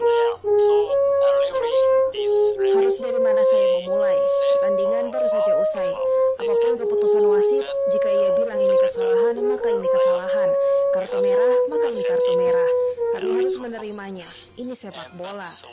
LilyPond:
\new Staff \with { instrumentName = "horn" } { \time 4/4 \tempo 4 = 141 ais'4 gis'4 cis''4. c''16 ais'16 | c''4 gis'4 g'4 c''4~ | c''4 cis''2. | dis''4. cis''8 c''4 ais'4 |
gis'2 cis''2 | c''4 ais'4 gis'8 ais'8 c''4 | cis''2 b'4. ais'8 | b'2~ b'8 ais'8 fis'4 | }